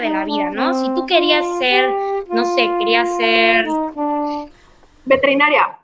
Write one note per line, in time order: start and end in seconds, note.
0.00 0.27 D#4
0.27 0.53 D4
0.53 1.09 C4
1.09 1.65 F4
1.66 2.23 G4
2.26 3.62 F4
3.62 3.90 D#4
3.93 4.49 D4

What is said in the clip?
de la vida, ¿no? Si tú querías ser, no sé, querías ser veterinaria,